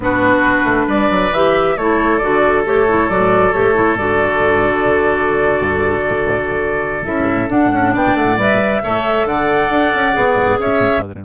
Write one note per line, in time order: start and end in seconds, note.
0.00 0.64 B3
0.00 1.33 D4
0.00 0.86 F#4
0.00 0.89 B4
0.64 0.86 A3
0.86 1.09 G3
0.86 1.75 B4
0.86 1.33 D5
1.10 1.31 F#3
1.31 1.75 E3
1.31 1.78 G4
1.31 1.77 E5
1.76 2.20 A3
1.76 2.20 E4
1.76 7.93 A4
1.76 2.18 C#5
2.18 2.66 D3
2.18 2.64 F#4
2.18 2.62 D5
2.64 3.09 A3
2.64 2.86 G4
2.64 3.09 C#5
2.88 3.10 E4
3.09 3.53 F#3
3.09 3.53 F#4
3.09 3.52 D5
3.52 3.97 A3
3.52 3.75 G4
3.52 3.96 C#5
3.75 3.97 E4
3.97 7.06 D3
3.97 7.04 F#4
3.97 7.05 D5
7.04 7.48 C#4
7.04 7.48 E4
7.04 7.49 E5
7.48 7.70 D4
7.48 8.37 D4
7.48 7.94 F#5
7.72 7.94 C#4
7.93 8.14 B3
7.93 8.82 D5
7.93 8.15 G5
8.14 8.36 A3
8.14 8.37 F#5
8.37 8.81 G3
8.37 8.82 B4
8.37 9.26 E5
8.82 9.24 A3
8.82 10.13 A4
8.82 9.27 C#5
9.24 9.69 D3
9.24 10.59 D5
9.24 10.59 F#5
9.70 9.92 D4
9.94 10.15 C#4
10.13 10.58 B3
10.13 11.01 G#4
10.58 11.02 C#4
10.58 11.02 C#5
10.58 11.02 E5